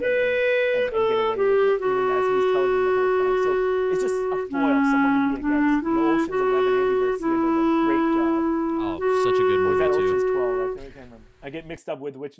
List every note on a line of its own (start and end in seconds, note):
0.00 0.90 B4
0.91 1.36 A4
1.36 1.79 G4
1.79 4.47 F#4
4.48 5.38 C#4
5.39 5.81 D4
5.81 6.26 E4
6.28 7.18 F#4
7.18 8.97 E4
8.97 10.76 F#4